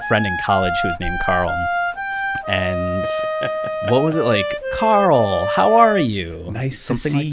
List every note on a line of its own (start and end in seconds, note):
0.00 0.48 G#5
0.48 0.96 F5
1.00 1.46 G5
1.46 1.94 F5
1.94 2.43 G5
2.43 4.11 D#5
4.11 4.59 D5
4.61 5.09 C5
5.10 6.07 D5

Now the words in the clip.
friend in college who was named Carl. And what was it like? Carl, how are you? Nice to see